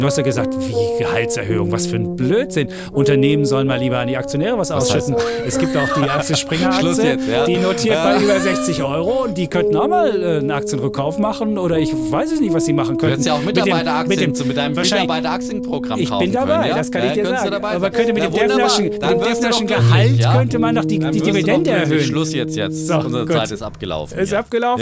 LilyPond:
\new Staff \with { instrumentName = "tuba" } { \time 4/4 \tempo 4 = 82 cis'8 c'8 ais4 f4 fis4 | gis4 cis'4. b8 ais8 c'8 | cis'4 c'4 ais4 c'4 | cis'4 gis2 cis'4 |
dis'4 e'4 b2~ | b1~ | b8 ais8 gis4 ais4 ais,4 | dis1 | }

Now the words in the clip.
Du hast ja gesagt, wie Gehaltserhöhung, was für ein Blödsinn. Unternehmen sollen mal lieber an die Aktionäre was, ausschütten. Es gibt auch die Axel Springer Aktie, jetzt, ja. die notiert bei über 60 Euro und die könnten auch mal äh, einen Aktienrückkauf machen oder ich weiß es nicht, was sie machen Du könnten. hättest ja auch Mit dem- Mitarbeiteraktien mit, dem, mit deinem Mitarbeiteraktienprogramm Ich kaufen bin dabei, können, ja? das kann ich dir du sagen. Aber könnte mit Na, dem Defnerschen, mit Dann dem glücklich, Gehalt ja? könnte man doch die, Dann die Dividende erhöhen. Schluss jetzt, jetzt. So, Unsere gut. Zeit ist abgelaufen. Ist hier. abgelaufen?